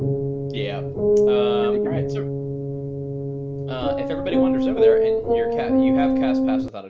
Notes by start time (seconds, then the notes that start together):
0.00 C#3
0.97 G#3
1.90 C#3
3.82 C#4
4.32 C4
4.76 A3
5.27 A#3
5.68 C4